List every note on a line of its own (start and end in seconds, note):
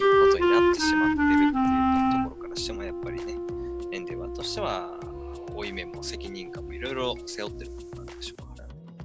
0.00 0.38 G4
0.38 0.76 F4
0.77 1.15 D#4
1.15 1.52 D4
1.52 2.28 C4
2.28 8.35 F4